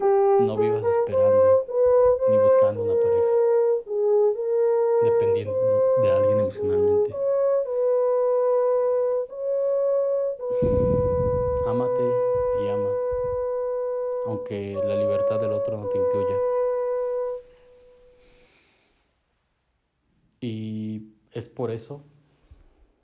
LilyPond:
\new Staff \with { instrumentName = "horn" } { \time 4/4 \tempo 4 = 110 g'4 gis'8 ais'8 c''4 b'4 | c''4 ais'2 gis'4 | ais'2 c''2 | gis'4 cis''4 b'2~ |
b'4 cis''2 b'4~ | b'1~ | b'2. cis''4~ | cis''4 b'2. | }